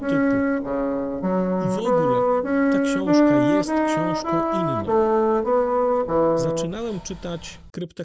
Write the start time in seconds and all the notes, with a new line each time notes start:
0.00 C#4
0.63 C#3
1.21 F#3
1.83 B3
2.42 C#4
3.05 D4
3.66 D#4
4.23 E4
4.86 A3
5.44 B3
6.07 E3